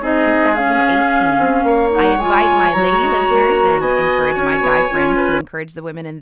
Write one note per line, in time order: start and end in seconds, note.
0.00 0.54 C4
0.00 0.55 D#4
0.00 1.64 G#4
0.00 0.54 D#5
0.54 1.36 C#4
0.54 1.90 C#4
0.54 1.90 F5
1.38 1.63 C4
1.63 2.15 A#3
1.63 3.81 C#5
1.90 2.17 D#4
1.90 2.20 F#5
2.15 2.69 G#3
2.15 2.73 F4
2.15 2.72 G#5
2.72 2.99 F#3
2.72 4.89 F#4
2.72 3.80 A#5
2.99 3.26 G#3
3.28 3.79 A#3
3.79 4.33 B3
3.79 4.34 D#5
3.79 5.41 G#5
4.34 4.60 C#4
4.34 5.15 C#5
4.60 4.87 B3
4.90 5.41 C#4
4.90 5.41 F4
5.16 5.41 B4